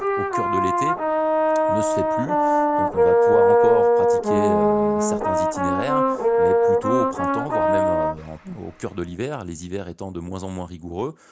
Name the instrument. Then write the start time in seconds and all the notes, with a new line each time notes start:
trombone
0.00 G4
0.32 F4
0.98 D#4
2.27 D4
2.92 A#3
4.23 G#3
5.22 D#4
5.54 C#4
5.85 C4
6.20 A#3
6.81 C4
7.16 C#4
7.51 D#4